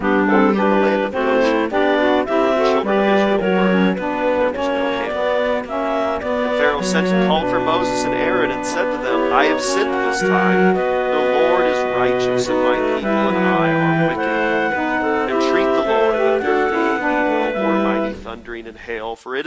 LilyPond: <<
  \new Staff \with { instrumentName = "clarinet" } { \time 4/4 \tempo 4 = 106 g'8 a'8 b'4 c''4 d''4 | e''4 d''4 cis''4 b'4 | cis''4 d''4 e''4 d''4 | cis''4 b'2. |
cis''4. fis''4. dis''4~ | dis''2 b'4 e''8 fis''8 | g''4 fis''2 e''4~ | e''4 fis''2 e''4 | }
  \new Staff \with { instrumentName = "clarinet" } { \time 4/4 d'4 g'4 fis'8 e'8 d'4 | g'8 a'8 b'4 ais'4 fis'4~ | fis'1~ | fis'1 |
g'4 fis'4 ais'4 b'4~ | b'2 fis'4 b'4~ | b'4 c''4 b'8 a'8 g'4 | c''8 b'8 a'4 b'2 | }
  \new Staff \with { instrumentName = "saxophone" } { \time 4/4 b8 c'8 d'4 c'4 g'8 fis'8 | e'8 fis'8 g'4 fis'8 cis'8 d'4 | cis'4 b4 cis'4 b4~ | b8 ais8 d'2. |
e'8 dis'8 cis'4 fis'2~ | fis'2 dis'4 e'4~ | e'2 dis'4 e'4 | a'8 g'8 fis'8 e'8 d'4 e'4 | }
  \new Staff \with { instrumentName = "cello" } { \time 4/4 g2 a4 b4 | c'4 g4 fis4 b4 | ais4 b4 ais4 b4 | fis4 b,2 b4~ |
b4 ais4 fis4 b4~ | b4 b,4 b8 a8 g8 fis8 | e4 a4 b8 c'4. | a4 d'8 cis'8 b8 a8 g4 | }
>>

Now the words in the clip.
Only in the land of Goshen, where the children of Israel were, there was no hail. And Pharaoh sent and called for Moses and Aaron and said to them, I have sinned this time. The Lord is righteous, and my people and I are wicked. Entreat the Lord that there may be no more mighty thundering and hail, for it